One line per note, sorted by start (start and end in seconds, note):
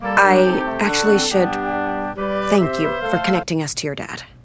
0.00 0.43 G3
0.00 0.20 A#3
0.00 0.21 A4
0.00 0.45 A#4
0.21 0.44 D4
0.21 0.83 G4
0.43 0.85 C3
0.43 0.64 D#4
0.43 1.29 A4
0.64 0.84 A3
0.83 1.28 D3
0.83 1.06 D4
0.83 1.26 F#4
1.07 1.28 C4
1.28 2.16 G2
1.28 2.14 B3
1.28 2.16 D4
1.28 2.15 G4
2.14 2.59 G3
2.14 3.00 G4
2.14 2.60 B4
2.14 2.57 D5
2.57 2.81 C4
2.57 3.43 C5
2.57 3.00 E5
2.82 3.01 B3
3.00 3.43 A3
3.00 3.43 A4
3.00 3.43 F5